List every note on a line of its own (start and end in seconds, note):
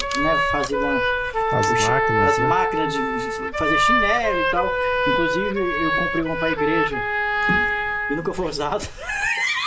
0.00 0.67 C#5
0.71 1.34 B4
1.34 3.52 A4
3.52 4.20 D5
4.22 4.55 C5
4.55 5.55 B4
5.55 6.22 C#5
6.24 6.56 B4
6.56 6.90 A4
6.90 8.25 G#4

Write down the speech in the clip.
né, fazia uma. As o máquinas, As né? máquinas de fazer chinelo e tal. Inclusive, eu comprei uma pra igreja e nunca foi usado.